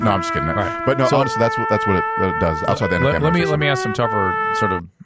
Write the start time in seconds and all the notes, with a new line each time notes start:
0.00 E4
1.21 A4
2.80 B4
3.22 A4
3.38 G4
3.59 F#4
4.01 A4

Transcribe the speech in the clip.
No, I'm just kidding. All right. But no, So- honestly, that's what that's what it, it does outside the let, let me system. let me ask some tougher sort of